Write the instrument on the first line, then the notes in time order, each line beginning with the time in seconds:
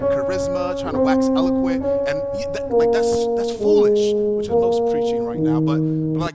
tuba
0.00 C#4
0.92 C4
1.80 C#4
2.69 A#3
3.59 G#3
4.49 A#3
5.34 D#3